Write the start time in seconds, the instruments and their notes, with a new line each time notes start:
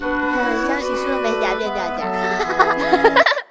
0.00 bassoon B3, clarinet D4, oboe F#4, flute B4
0.37 clarinet E4, flute C#5
0.78 clarinet F#4, oboe B4, flute D5
1.21 bassoon A3
1.61 bassoon G#3, clarinet B3, flute E5
1.99 bassoon F#3, oboe A4
2.43 bassoon E3, oboe G#4
2.83 clarinet C#4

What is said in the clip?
很像，你是不是没加变调夹？